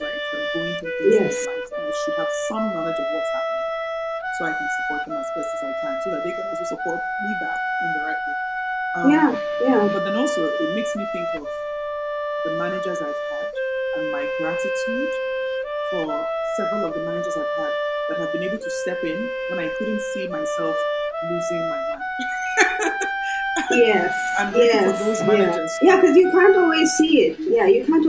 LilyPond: \new Staff \with { instrumentName = "clarinet" } { \time 4/4 \tempo 4 = 71 d''4 b'4 d''4 e''4~ | e''4 fis''4 e''2 | fis''2. d''4~ | d''4 e''8 d''2~ d''8 |
c''2~ c''8 d''8 e''4 | d''2 c''2 | d''4 e''4 fis''4 g''4 | fis''4 e''2 fis''4 | }